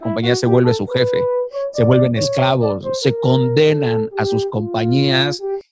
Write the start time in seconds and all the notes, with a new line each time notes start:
0.01 E4
0.22 F#4
0.45 G4
0.63 A4
0.87 B4
1.51 C#5
1.74 D5
2.14 C#5
2.60 D5
2.82 C5
3.02 A#4
3.67 A4
4.11 G4
4.54 F4
5.39 G4